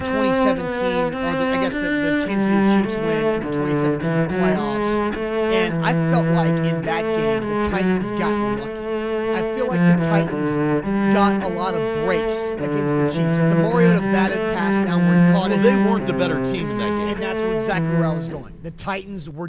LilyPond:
\new Staff \with { instrumentName = "cello" } { \time 4/4 \tempo 4 = 105 c'4 b4 c'4 d'4 | g4 a4 d4 e8 fis8 | gis4 a4 e2 | a4 gis8 fis8 gis4 a4~ |
a4 f8 e8 d4 g4 | a2 d4 e4 | f8 g8 a8 g8 f4 g4 | c4 gis4 a4 e4 | }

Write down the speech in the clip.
2017 or the I guess the the Kansas City Chiefs win and the 2017 playoffs, and I felt like in that game the Titans got lucky I feel like the Titans got a lot of breaks against the Chiefs. Like the Mariota batted pass down where he caught well, it. Well, they weren't the better team in that game. And that's where, exactly where I was going. The Titans were